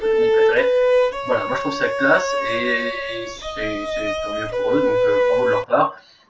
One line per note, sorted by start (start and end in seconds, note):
0.00 0.57 A4
0.57 1.12 B4
1.12 3.38 C#5
3.41 4.52 D#5
4.52 5.64 B4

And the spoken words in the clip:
que tout le monde préférait. Voilà, moi je trouve ça classe et c'est tant mieux pour eux, donc bravo de leur part.